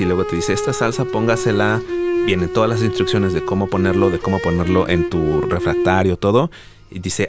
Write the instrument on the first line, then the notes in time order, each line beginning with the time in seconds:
viola
0.00 G#4
0.92 F#4
1.88 F4
2.33 F#4
3.72 F4
4.22 A#4
4.62 D#4
4.88 F4
5.12 F#4
5.58 F4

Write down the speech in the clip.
y luego te dice esta salsa póngasela. Vienen todas las instrucciones de cómo ponerlo de cómo ponerlo en tu refractario todo. Y dice,